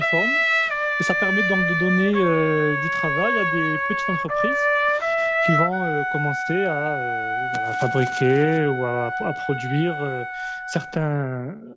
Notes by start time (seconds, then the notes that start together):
0.00 E5
0.69 D5
2.13 C#5
4.29 D5
5.00 E5
5.70 F#5